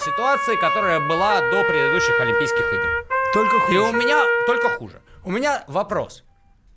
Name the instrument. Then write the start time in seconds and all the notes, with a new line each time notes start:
trumpet
0.00 C#5
1.29 A#4
3.10 C5
3.92 A#4